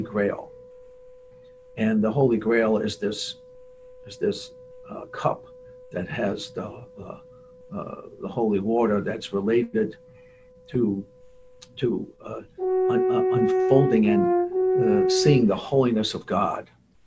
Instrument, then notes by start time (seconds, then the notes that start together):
horn
0.00 B4
12.58 F#4
14.03 F4
14.51 F#4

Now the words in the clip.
grail and the holy grail is this is this uh, cup that has the, uh, uh, the holy water that's related to, to uh, un- uh, unfolding and seeing the holiness of God.